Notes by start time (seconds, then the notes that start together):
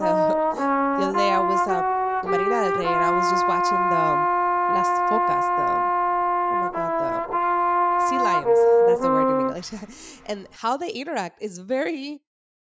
0.00 D#4
0.57 C#4
1.13 F4
1.68 F#4
2.26 G4
2.83 F4
6.73 E4
7.32 F4
8.43 A#3
8.98 C4